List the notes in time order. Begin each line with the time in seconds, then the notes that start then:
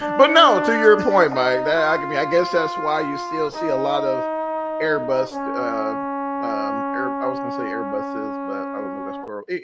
0.00 D4
1.32 D#4
1.76 F4
3.53 D#4
5.29 C#4